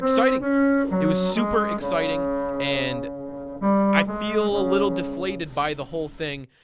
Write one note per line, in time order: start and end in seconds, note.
0.00 0.40 C4
0.40 0.85 C#4
0.90 1.34 F#3
1.34 1.79 G#3
1.79 3.59 C#3
3.60 4.05 G3
4.07 4.50 G#3
4.50 5.40 C#3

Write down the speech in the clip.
exciting. It was super exciting, and I feel a little deflated by the whole thing